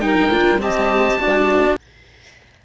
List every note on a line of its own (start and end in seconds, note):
0.00 0.29 D#4
0.00 0.30 D#4
0.00 0.61 A#4
0.00 0.59 G5
0.29 0.58 D4
0.29 0.59 F4
0.58 1.17 C4
0.58 1.19 G4
0.58 1.19 D#5
0.58 1.76 A5
1.19 1.76 D4
1.19 1.76 F#4
1.19 1.76 D5